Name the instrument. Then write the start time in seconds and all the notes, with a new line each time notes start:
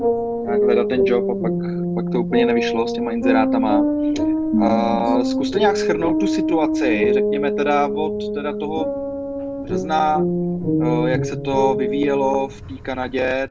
tuba
0.00 A#3
0.47 G#3
0.94 G3
1.40 F3
2.31 A#3
3.21 C4
3.68 D4
4.17 D#4
4.61 C#4
5.06 C4
5.53 G#3
6.03 D#4
6.93 G#3
8.76 C#4
9.69 F#3
10.14 F3
10.63 D#3
11.12 C#3
11.52 G#3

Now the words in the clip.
nějak hledat ten job a pak, pak to úplně nevyšlo s těma inzerátama. A zkuste nějak schrnout tu situaci, řekněme teda od teda toho března, jak se to vyvíjelo v té Kanadě.